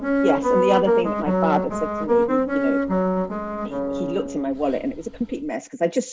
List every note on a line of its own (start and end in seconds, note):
0.00 0.41 C#4
0.42 0.82 B3
0.85 1.03 A#3
1.03 1.23 G#3
1.25 1.66 F#3
1.69 2.06 G#3
2.06 2.27 A#3
2.27 2.46 C4
2.46 2.87 C#4
2.88 3.28 F#3
3.28 3.68 G#3
3.68 4.50 C#3